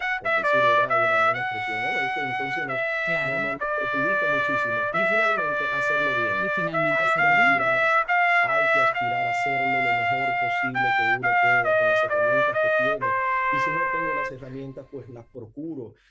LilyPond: \new Staff \with { instrumentName = "trumpet" } { \time 4/4 \tempo 4 = 134 fis''8 e''8 d''4 e''4 fis''4~ | fis''2 e''2 | d''2. e''4 | d''2. e''4 |
f''4 e''4 f''4 e''4 | f''1 | g''4 f''4 dis''4 d''4 | dis''4 c''2. | }